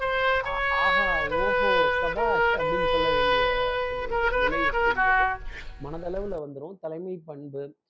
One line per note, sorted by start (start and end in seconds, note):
0.00 0.43 C5
0.44 1.30 C#5
1.30 2.15 B4
2.16 2.58 A#4
2.58 4.08 B4
4.10 4.31 A#4
4.31 4.50 B4
4.50 4.72 C#5
4.72 4.93 A#4
4.95 5.38 F#4